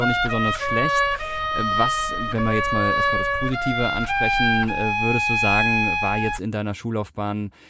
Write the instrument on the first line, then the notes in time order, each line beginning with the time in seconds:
oboe
0.00 F5
0.29 D#5
0.59 C#5
1.18 D#5
2.36 C#5
3.51 F5
4.07 G5
4.67 G#5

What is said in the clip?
auch nicht besonders schlecht. Äh, was, wenn wir jetzt mal erstmal das Positive ansprechen, äh, würdest du sagen, war jetzt in deiner Schullaufbahn